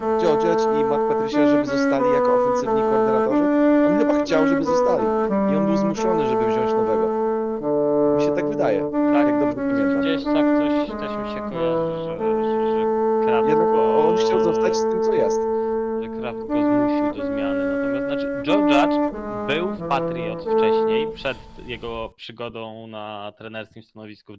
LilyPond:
\new Staff \with { instrumentName = "bassoon" } { \time 4/4 \tempo 4 = 91 a2 d'8 cis'8 b4 | a4 d'4. cis'8 b8 a8 | g4 a2~ a8 d8~ | d4. d'4 cis'4 d'8~ |
d'8 gis4 e4 a4.~ | a1~ | a4 d'4 cis'2 | d'4 gis4 e4 a4 | }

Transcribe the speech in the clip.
Joe Judge i Matt Patricia, żeby zostali jako ofensywni koordynatorzy? On chyba chciał, żeby zostali. I on był zmuszony, żeby wziąć nowego. Mi się tak wydaje, Tak, jak dobrze pamiętam. gdzieś tak coś też mi się kojarzy, że, że, że Kraft Jednak go... on chciał zostać z tym, co jest. Że Kraft go zmusił do zmiany. Natomiast znaczy Joe Judge był w Patriots wcześniej, przed jego przygodą na trenerskim stanowisku w